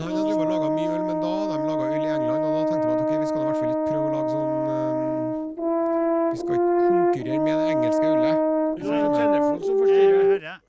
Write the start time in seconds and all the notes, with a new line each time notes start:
0.00 D#4
5.56 E4
6.38 F4
7.19 D#4
8.80 D4
9.61 G4